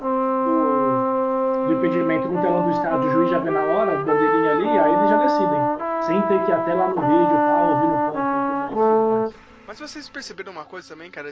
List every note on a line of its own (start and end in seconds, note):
0.00 2.32 C4
2.32 2.88 D4
2.88 3.46 C4
3.47 4.05 G4
4.07 4.63 A4
4.63 5.78 D4
5.78 6.95 E4
7.00 8.13 D4
8.13 8.71 C#4
8.72 9.31 A3